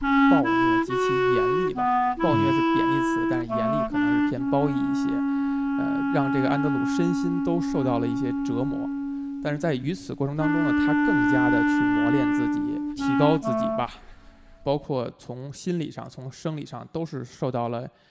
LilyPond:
\new Staff \with { instrumentName = "clarinet" } { \time 4/4 \tempo 4 = 139 cis'4 e'4 fis'2 | b4 e'2. | a4 d'4 cis'2~ | cis'1~ |
cis'1~ | cis'1 | d'1~ | d'2 cis'4 a4 | }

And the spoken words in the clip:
暴虐、极其严厉吧。暴虐嗯是贬义词，但是严厉可能是偏褒义一些。呃，让这个安德鲁身心都受到了一些折磨。但是在于此过程当中呢，他更加的去磨练自己，提高自己吧，包括从心理上、从生理上都是受到了